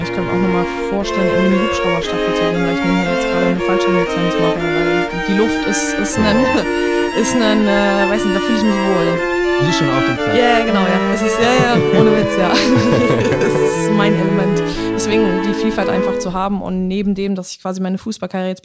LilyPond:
<<
  \new Staff \with { instrumentName = "violin" } { \time 4/4 \tempo 4 = 118 ais'2 c''4 cis''4 | dis''4 f''2 cis''4 | dis''4 f''4 g''2 | a''4 ais''2 a''4 |
ais''2 a''4. g''8 | f''4 e''2 d''4~ | d''4 cis''4 b'2~ | b'4 a'2 b'4 | }
  \new Staff \with { instrumentName = "violin" } { \time 4/4 f'2 c''4. ais'8 | gis'4. ais'8 c''4 ais'4~ | ais'8 a'8 ais'2. | c''4 ais'4 c''2 |
d''4 c''4. d''8 e''4 | d''2 cis''4 a'4 | b'4. a'2~ a'8 | gis'4 e'2. | }
  \new Staff \with { instrumentName = "viola" } { \time 4/4 cis'2 f'2 | dis'4 cis'4 c'4 f'4 | dis'4 f'4 dis'2~ | dis'4 f'4 c'4 f'4~ |
f'4 g'4 f'4 e'4 | a'4 ais'4 a'8 g'8 fis'4 | e'2 fis'4 e'4~ | e'8 d'8 cis'2 b4 | }
  \new Staff \with { instrumentName = "cello" } { \time 4/4 ais,4 ais4 a4 ais4 | c'4 cis'4 a4 ais4 | c'4 d'4 dis'4 d'4 | c'4 d'4 e'4 f'4 |
d'4 e'4 f'4 cis'4 | d'4 g4 a4 d4 | gis4 a4 d4 e4~ | e4 a,4 a4 gis4 | }
>>